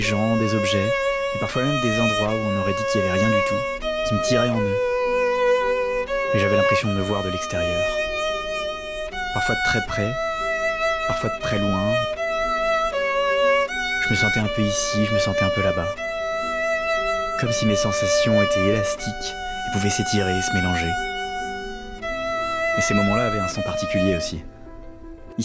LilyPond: \new Staff \with { instrumentName = "violin" } { \time 4/4 \tempo 4 = 79 cis''2 dis''4 cis''4~ | cis''4 dis''4 b'2 | cis''4 dis''2. | fis''4 e''2 dis''4 |
e''4 cis''4 fis''4 d''4~ | d''4 e''2 d''4~ | d''4 fis''2.~ | fis''4 e''2 dis''4 | }